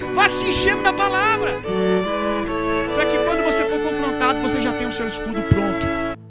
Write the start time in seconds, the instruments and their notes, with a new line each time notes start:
0.00 cello B2, viola D4, violin F#4 B4
0.80 cello B3
1.21 violin G#4
1.62 cello F#3, viola F#4, violin A4 D5
2.03 cello G#3, viola E4, violin B4
2.46 cello A3, violin A4 C#5
2.85 cello B3, violin D5
3.29 cello C#4, violin E5
3.68 viola D4, cello D4, violin F#5
5.32 cello C#4, viola E4, violin E5